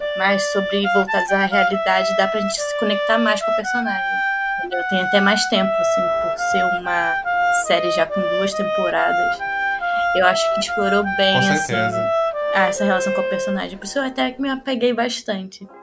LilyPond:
\new Staff \with { instrumentName = "clarinet" } { \time 4/4 \tempo 4 = 141 d''2 f''8 a''8 g''8 f''8 | e''2 d''2 | e''8 fis''8 g''2 fis''4~ | fis''4 e''2 f''4 |
g''4 f''4 dis''4 d''4 | dis''4 f''4 g''4 f''4 | e''4 f''4 g''4. f''8 | e''4 d''4 c''2 | }